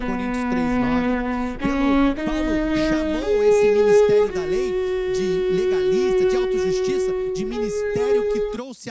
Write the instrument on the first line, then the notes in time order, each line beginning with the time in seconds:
viola
0.00 B3
1.60 C#4
2.17 D#4
3.21 G#4
4.29 F#4
7.51 G#4